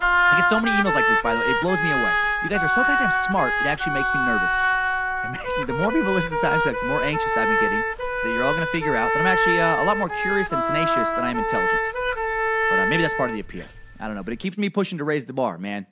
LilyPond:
\new Staff \with { instrumentName = "oboe" } { \time 4/4 \tempo 4 = 143 f'4. g'8 a'4 ais'4 | gis'2 fis'2 | gis'4 fis'2.~ | fis'4 b'8 ais'8 b'4 ais'4 |
b'4 a'2 b'4~ | b'4 a'2. | gis'4 e'2 a'4~ | a'8 b'8 a'2. | }